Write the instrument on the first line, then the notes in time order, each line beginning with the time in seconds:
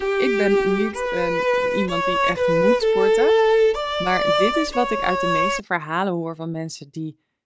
violin
0.00 G4
0.93 B4
1.88 C#5
2.36 B4
2.80 A4
3.74 D5
4.72 C#5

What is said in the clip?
ik ben niet een, iemand die echt moet sporten. Maar dit is wat ik uit de meeste verhalen hoor van mensen die